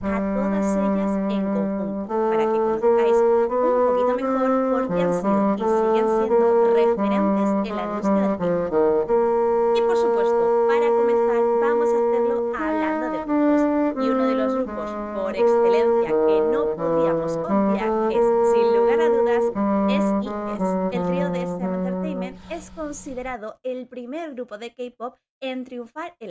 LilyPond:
\new Staff \with { instrumentName = "bassoon" } { \time 4/4 \tempo 4 = 86 g2. a4 | ais4 b4 c'4 f8 g8 | a4 ais4 g4 gis8 g8 | f8 dis8 ais2.~ |
ais2 dis'4 d'4 | c'4 gis4 ais4 dis4 | e4 g8 a8 ais2 | g4 gis8 fis8 f4 fis4 | }